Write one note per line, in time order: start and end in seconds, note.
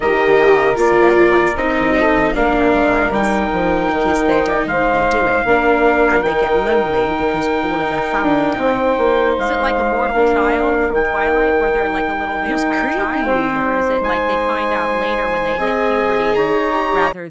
0.00 0.76 D#3
0.00 0.75 G4
0.00 1.95 A#4
0.00 0.78 D#5
0.75 1.54 A#3
0.75 1.53 F4
0.75 1.56 D5
1.55 2.33 C4
1.55 2.34 D#4
1.55 2.34 D#5
1.99 2.33 A4
2.33 2.73 A#3
2.33 3.12 D4
2.33 4.27 A#4
2.33 3.13 F5
2.73 3.10 G#3
3.10 3.49 G3
3.10 5.46 D#4
3.10 4.67 G5
3.52 3.91 F3
3.91 4.66 D#3
4.27 4.46 C5
4.46 4.65 D5
4.66 5.44 G#3
4.66 5.45 C5
4.66 6.22 F5
5.44 6.22 A#3
5.44 6.24 D4
5.44 8.57 A#4
6.22 7.78 D#3
6.22 10.14 D#4
6.22 9.34 G5
7.80 8.19 D#4
8.21 8.57 D4
8.57 8.96 C4
8.57 10.13 C5
8.97 9.36 A#3
9.38 10.12 G#3
9.38 10.94 F5
10.12 10.90 A#3
10.12 10.92 D4
10.12 13.25 A#4
10.90 12.46 D#3
10.90 15.58 D#4
10.90 14.03 G5
12.48 13.25 D#4
13.25 14.00 C4
13.25 15.59 C5
14.00 15.56 G#3
14.00 16.34 G#5
15.57 16.35 C4
15.57 16.72 G#4
15.57 16.36 D#5
16.34 17.13 D#4
16.34 17.13 C#5
16.34 17.12 A#5
16.72 17.11 G4